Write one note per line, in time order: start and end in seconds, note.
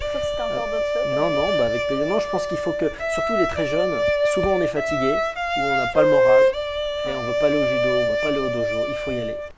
0.00 2.96 D5
2.99 3.55 E5
3.55 4.74 D5
4.76 5.35 E5
5.35 5.94 F5
5.94 6.53 C5
6.53 9.50 D5